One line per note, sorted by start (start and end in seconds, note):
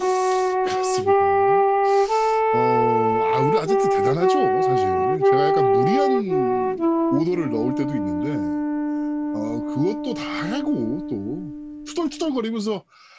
0.00 1.03 F#4
1.03 2.06 G4
2.06 3.62 A4
3.63 4.15 G4
4.16 5.18 F#4
5.18 6.21 G4
6.24 6.75 F#4
6.75 7.25 E4
7.25 12.41 D4